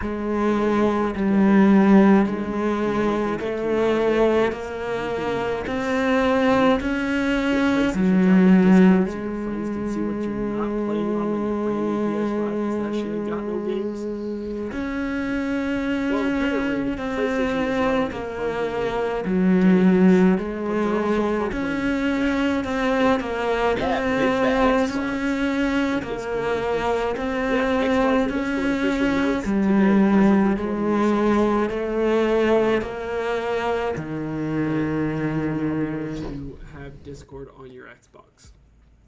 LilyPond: \new Staff \with { instrumentName = "cello" } { \time 4/4 \tempo 4 = 53 gis4 g4 gis4 a4 | ais4 c'4 cis'4 fis4 | gis1~ | gis4 cis'2 c'4 |
ais4 fis4 gis4 cis'4 | c'8 ais8 c'4 cis'4 ais4 | c'4 cis'4 g4 gis4 | a4 ais4 dis2 | }